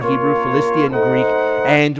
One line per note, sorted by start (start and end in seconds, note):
0.00 0.89 A#3
0.00 0.91 F4
0.00 0.88 A#4
0.00 0.88 C#5
0.88 1.78 A3
0.88 1.79 D#4
0.88 1.77 C5
0.88 1.79 F#5